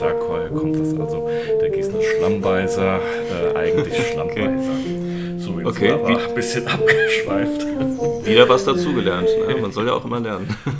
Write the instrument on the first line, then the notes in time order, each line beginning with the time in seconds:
tuba
0.00 A#3
0.50 D#3
0.97 A#3
1.46 A3
1.69 G3
1.91 A3
2.41 A#3
3.39 A3
3.90 A#3
4.39 C4
4.84 F3
5.79 A#3
6.77 A3
7.27 D4
7.74 C4
7.98 A#3
8.25 A3
8.46 G3
8.71 F3
9.19 A3